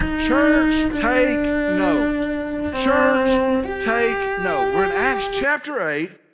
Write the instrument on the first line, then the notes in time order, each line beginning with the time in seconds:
cello
0.00 D#4
0.91 D4
2.73 C4
3.64 G4